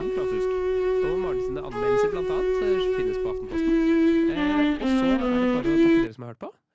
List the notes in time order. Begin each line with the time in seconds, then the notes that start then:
0.00 F#4
1.71 G#4
2.12 F#4
3.52 E4
4.35 D4
4.81 C4
5.19 B3
5.64 E4